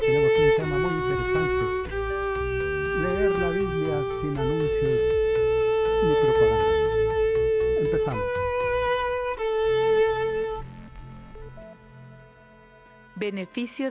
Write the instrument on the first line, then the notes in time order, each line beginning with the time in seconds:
violin
0.00 A4
0.61 F#4
1.90 G4
4.36 A4
8.12 B4
9.37 A4